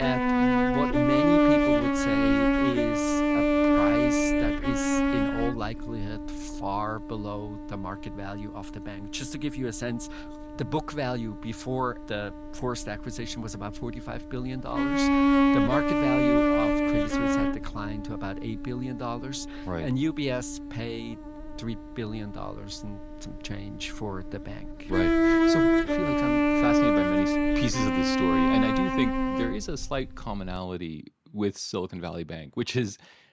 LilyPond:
\new Staff \with { instrumentName = "viola" } { \time 4/4 \tempo 4 = 65 b4 d'4 cis'4 d'4~ | d'4 cis'4 d'2~ | d'1~ | d'1 |
cis'4 d'4. cis'8 d'4~ | d'1~ | d'2. e'4 | d'2 c'2 | }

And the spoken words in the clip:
at what many people would say is a price that is in all likelihood far below the market value of the bank. Just to give you a sense, the book value before the forced acquisition was about $45 billion. The market value of Credit Suisse had declined to about $8 billion. Right. And UBS paid $3 billion and some change for the bank. Right. So, Felix, I'm fascinated by many pieces of this story. And I do think there is a slight commonality with Silicon Valley Bank, which is,